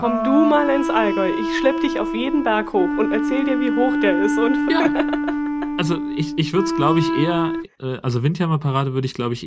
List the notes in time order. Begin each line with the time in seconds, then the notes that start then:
0.01 A3
0.53 E4
2.72 D4
6.53 E4